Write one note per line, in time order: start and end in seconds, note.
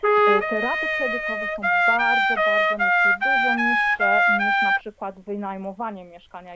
0.03 0.40 G#4
0.40 1.60 D#5
1.61 1.99 F5
1.99 2.36 G5
2.36 2.76 D#5
2.79 3.19 F5
3.20 3.57 G5
3.57 3.97 G#5
3.99 4.39 F5
4.39 4.79 G5